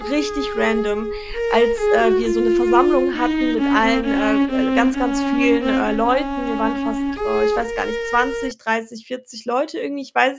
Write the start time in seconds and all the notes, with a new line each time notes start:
0.00 G#4
1.33 A#4
1.78 G#4
2.00 F#4
2.25 F4
3.13 D#4
3.58 C#4
3.81 C4
4.03 C#4
4.48 C4
4.94 C#4
5.60 C4
5.84 C#4
7.16 G#4
7.63 A#4